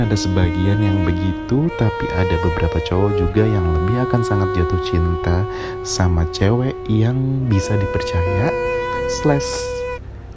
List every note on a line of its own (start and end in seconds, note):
0.01 1.67 D#4
1.67 2.92 A#4
2.94 3.34 G#4
3.34 7.50 F#4
7.50 9.98 B4